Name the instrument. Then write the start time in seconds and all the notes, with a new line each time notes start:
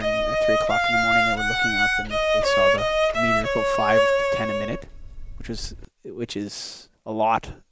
violin
0.00 D#5
0.69 F5
1.36 F#5
2.10 D#5
2.43 C#5
2.77 D#5
3.14 E5
3.44 C#5